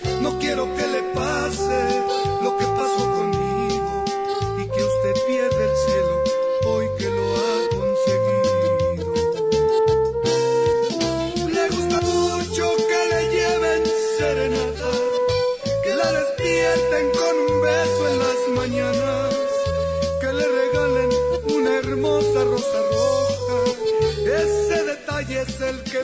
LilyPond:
\new Staff \with { instrumentName = "horn" } { \time 4/4 \tempo 4 = 77 fis'2 g'2~ | g'2 c''2~ | c''4 ais'4 c''4. ais'8 | a'4 ais'4 e'8 f'16 g'16 f'4 |
a'2. b'4 | cis''4 b'2. | cis''2 b'4. a'8 | gis'4 cis''4 b'8 a'8 gis'4 | }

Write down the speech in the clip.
No quiero que le pase lo que pasó conmigo y que usted pierda el cielo hoy que lo ha conseguido. Le gusta mucho que le lleven serenata, que la despierten con un beso en las mañanas, que le regalen una hermosa rosa roja. Ese detalle es el que